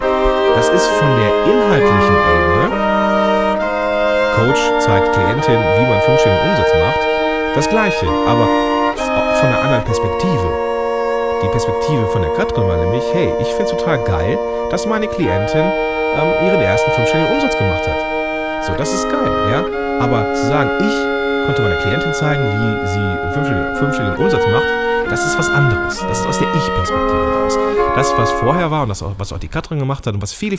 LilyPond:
<<
  \new Staff \with { instrumentName = "oboe" } { \time 4/4 \tempo 4 = 67 c''2 d''4 dis''4 | f''2 g''2~ | g''8 gis''8 ais''4 gis''4 ais''4~ | ais''1~ |
ais''4 g''2.~ | g''4 dis''4 f''2~ | f''2. fis''4 | f''4 dis''2 cis''4 | }
  \new Staff \with { instrumentName = "violin" } { \time 4/4 g'4 gis'2 ais'4 | c''4 ais'2.~ | ais'2 dis''4 cis''4~ | cis''2 d''2~ |
d''4 ais'2.~ | ais'4 gis'2.~ | gis'2. ais'4 | f'4 ais'4 gis'2 | }
  \new Staff \with { instrumentName = "trombone" } { \time 4/4 dis'2 f'4 dis'4~ | dis'4 d'4 dis'2~ | dis'4 f'4 dis'4 f'4~ | f'1~ |
f'4 dis'2.~ | dis'2 cis'2~ | cis'1~ | cis'2 c'4 f'4 | }
  \new Staff \with { instrumentName = "bassoon" } { \time 4/4 c'8 ais8 gis4 g8 f8 g4 | gis4 ais4 dis2 | dis'4 d'4 c'4 ais4~ | ais1~ |
ais4 dis2.~ | dis4 c'4 cis'2 | cis2 cis'8 c'8 ais4 | gis4 fis4 gis4 cis4 | }
>>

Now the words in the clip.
Das ist von der inhaltlichen Ebene Coach zeigt Klientin, wie man fünfstelligen Umsatz macht, das gleiche, aber von einer anderen Perspektive. Die Perspektive von der Katrin war nämlich, hey, ich finde es total geil, dass meine Klientin ähm, ihren ersten fünfstelligen Umsatz gemacht hat. So, das ist geil, ja. Aber zu sagen, ich konnte meiner Klientin zeigen, wie sie fünfstelligen, Umsatz macht, das ist was anderes. Das ist aus der Ich-Perspektive raus. Das, was vorher war und das, was auch die Katrin gemacht hat und was viele,